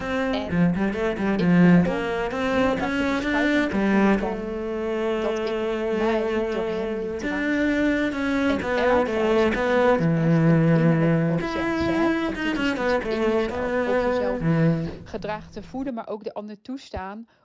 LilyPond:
\new Staff \with { instrumentName = "cello" } { \time 4/4 \tempo 4 = 129 c'4 f8 g8 a8 g8 f4 | ais4 c'4 cis'4 d'4 | g4 a2.~ | a2.~ a8 d'8~ |
d'4. cis'4 b4 a8~ | a8 b4 e2~ e8~ | e8 e'2 dis'8 cis'8 b8 | a4 b2 e4 | }